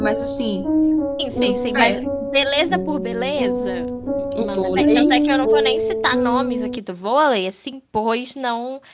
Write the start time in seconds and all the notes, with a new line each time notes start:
0.00 C#4
0.64 D#4
0.97 C#4
1.35 B3
2.02 C#4
2.69 F#3
3.37 B3
4.06 C#4
4.77 D4
5.43 A3
6.11 B3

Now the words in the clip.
mas assim. Sim, sim, sim. Certo. Mas beleza por beleza, o vôlei. Tanto é que eu não vou nem citar nomes aqui do vôlei, assim, pois não.